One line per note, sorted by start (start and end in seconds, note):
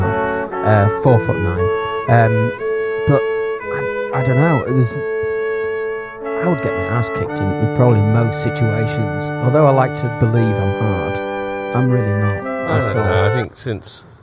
0.00 1.01 F#3
0.00 0.52 A3
0.00 0.49 C#4
0.00 0.50 F#4
0.49 1.04 C#4
0.49 0.75 F#4
0.49 1.03 A4
0.76 1.28 A4
1.03 1.54 E3
1.03 6.20 E4
1.03 1.57 B4
1.29 1.54 G#4
1.54 2.03 A3
1.54 2.06 A4
1.54 2.07 C#5
2.03 2.55 G#3
2.03 2.58 B4
2.58 3.61 A3
2.58 3.60 A4
2.58 3.59 C#5
3.59 4.65 G#3
3.59 4.11 B4
3.59 4.64 B4
4.12 4.64 E5
4.65 7.24 A3
4.65 10.34 A4
4.65 6.21 C#5
6.20 7.23 C#4
6.20 7.27 E5
7.24 10.34 D3
7.24 11.88 D4
7.24 10.34 F#5
10.34 12.40 G3
10.34 12.41 B4
10.34 11.90 G5
11.88 12.91 G4
11.88 12.42 D5
12.40 12.91 C4
12.40 13.44 C5
12.40 12.94 E5
12.91 13.43 A3
12.91 13.44 A4
12.91 13.44 F#5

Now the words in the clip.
half, uh, four foot nine. Um, but I, I don't know. There's, I would get my ass kicked in, in probably most situations. Although I like to believe I'm hard, I'm really not I at don't all. know. I think since